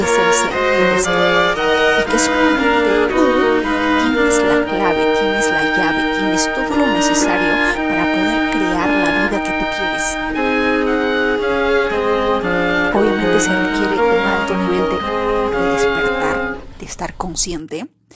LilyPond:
<<
  \new Staff \with { instrumentName = "oboe" } { \time 4/4 \tempo 4 = 116 cis''4 dis''4 f''4 fis''4 | f''2 dis''4 f''4~ | f''4 g''2.~ | g''4 ais''4 gis''4 g''4~ |
g''4 gis''4 g''2 | gis''4 fis''4 f''4 dis''4 | f''4 fis''2 f''4 | dis''2 f''2 | }
  \new Staff \with { instrumentName = "violin" } { \time 4/4 ais'4 c''4 d''4 dis''4 | b'4 ais'8 gis'8 fis'4 b'4 | ais'1~ | ais'1~ |
ais'1 | gis'1~ | gis'4 fis'8 gis'8 ais'2~ | ais'4 gis'2. | }
  \new Staff \with { instrumentName = "cello" } { \time 4/4 f'4 fis'4 gis'4 ais'4 | dis'4 d'4 dis'2 | d'4 dis'2.~ | dis'4 f'8 dis'8 f'4 dis'4~ |
dis'4 f'4 dis'2~ | dis'2 cis'4 c'4 | d'4 dis'2 cis'4~ | cis'4 c'4 cis'4 c'4 | }
  \new Staff \with { instrumentName = "bassoon" } { \time 4/4 ais4 gis8 fis8 f4 dis4 | gis4 ais4 b8 ais8 gis4 | ais4 dis2. | dis'4 d'2 dis'4~ |
dis'4 d'4 dis'2 | c'2 cis'4 gis4 | f4 dis8 f8 fis8 gis8 ais8 gis8 | fis8 dis8 gis4 cis2 | }
>>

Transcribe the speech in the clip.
es el ser que eres tú. Y que solamente tú tienes la clave, tienes la llave, tienes todo lo necesario para poder crear la vida que tú quieres. Obviamente se requiere un alto nivel de, de despertar, de estar consciente,